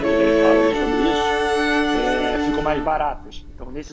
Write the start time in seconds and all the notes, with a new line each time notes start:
0.00 A3 E4 A4 C#5
0.72 D4 F#5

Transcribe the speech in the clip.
mundo vem falando sobre isso, é, ficam mais baratas. Então, nesse